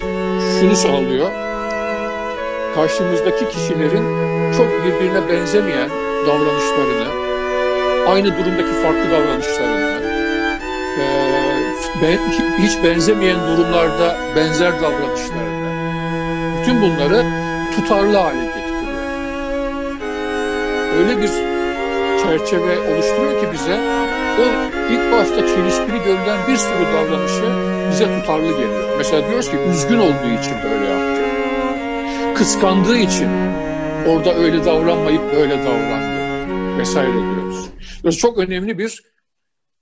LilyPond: <<
  \new Staff \with { instrumentName = "violin" } { \time 4/4 \tempo 4 = 51 cis''4 e''4 cis''4 b'4~ | b'4 cis''4 d''4 e''4 | fis''8 g''8 a''4 gis''4 fis''4~ | fis''4 gis''2.~ |
gis''4 fis''4 f''4 dis''4 | fis''4 f''8 dis''8 f''4 dis''4~ | dis''4 f''2. | dis''2 f''4 ais'4 | }
  \new Staff \with { instrumentName = "violin" } { \time 4/4 a'4 b'4. a'8 gis'4~ | gis'4 a'4 b'4 a'4~ | a'4 b'2 cis''4 | b'1 |
cis''4 gis'4. ais'8 c''4 | ais'4 gis'4 cis''2 | c''4 cis''4 gis'4 ais'4~ | ais'4 gis'2 fis'4 | }
  \new Staff \with { instrumentName = "viola" } { \time 4/4 fis'4 e'2.~ | e'2 fis'4 e'4 | d'8 e'8 fis'4 e'2 | dis'4 e'2.~ |
e'4 dis'4 f'8 g'8 gis'4 | cis'8 dis'8 f'4 ais'2 | gis'2 cis'2~ | cis'4 c'4 cis'2 | }
  \new Staff \with { instrumentName = "cello" } { \time 4/4 fis4 gis4 a4 e4 | e'8 d'8 cis'4 b4 cis'4 | d'4 dis'4 e'4 a4 | b4 e2 e'4 |
cis'4 c'4 cis'4 gis4 | ais8 c'8 cis'8 c'8 ais8 gis8 fis4 | gis4 cis4 cis'8 c'8 ais8 gis8 | fis8 dis8 gis4 cis4 fis4 | }
>>